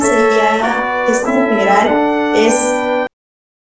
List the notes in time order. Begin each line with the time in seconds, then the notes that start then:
0.00 A3 A4 C#5 E5
0.61 B3 F#4 B4 D5
1.23 C#4 E4 A4 E5
1.85 D4 F#5
2.46 B3 B4 G5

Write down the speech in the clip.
sería, que es como general, es